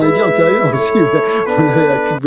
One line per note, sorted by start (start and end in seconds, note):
0.00 0.73 G#3
0.00 1.47 E4
0.00 0.75 B4
0.00 0.72 E5
0.72 1.46 A3
0.72 2.19 A4
0.72 1.45 C#5
1.45 2.19 B3
1.45 2.19 D4
1.45 2.19 B4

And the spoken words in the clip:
les vies antérieures aussi, vous l'avez